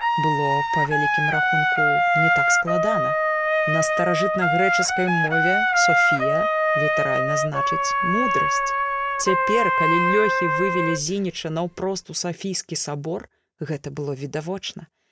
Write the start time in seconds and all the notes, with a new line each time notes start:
0.00 A#5
0.89 G#5
1.32 F#5
1.76 F5
2.66 D#5
4.40 F5
4.87 F#5
5.07 G#5
5.30 F#5
5.74 F5
6.18 D#5
7.53 C#5
9.25 C5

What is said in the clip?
было па вялікім рахунку не так складана. На старажытна-грэчаскай мове Софія літаральна значыць мудрасць. Цяпер, калі лёхі вывелі зініча наўпрост у сафійскі сабор, гэта было відавочна.